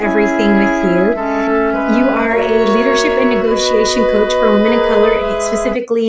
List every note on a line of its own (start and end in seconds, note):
0.00 1.14 C#4
0.00 1.15 E4
0.00 1.15 G#4
0.00 3.47 E5
1.14 1.43 G#3
1.14 2.30 C#4
1.14 1.73 A4
1.44 1.72 A3
1.72 2.28 G#3
1.72 2.28 B4
2.28 3.44 A#3
2.28 4.61 F#4
2.28 3.44 C#5
3.44 4.62 B3
3.44 5.75 B4
3.44 5.19 D#5
4.61 5.19 A#3
4.61 5.76 G#4
5.19 5.76 G#3
5.19 5.76 E5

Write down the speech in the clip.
everything with you. You are a leadership and negotiation coach for women in color, specifically